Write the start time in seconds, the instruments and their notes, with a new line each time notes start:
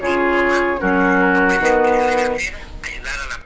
0.00 bassoon C#3, clarinet F4, oboe G#4, flute C#5
0.77 bassoon F#3, clarinet C#4, oboe F#4, flute A#4
1.59 bassoon D#3, clarinet B3, flute B4